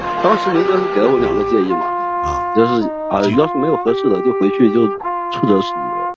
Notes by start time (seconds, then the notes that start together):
0.00 F4
0.54 G4
1.69 F4
2.80 D#4
3.32 F4
3.86 G4
5.03 F4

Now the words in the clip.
当时林哥是给了我两个建议嘛，啊？就是啊、要是没有合适的，就回去就处着是，